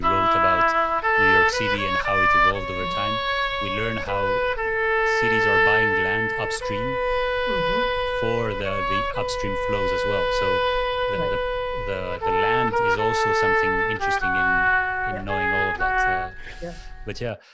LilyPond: \new Staff \with { instrumentName = "oboe" } { \time 4/4 \tempo 4 = 118 e'2 a'4 b'8 cis''8 | d''4 cis''2. | b'4 a'2.~ | a'4 b'2.~ |
b'4 cis''4 b'2~ | b'1 | a'4 ais'8 a'2 g'8 | fis'2 gis'4 fis'4 | }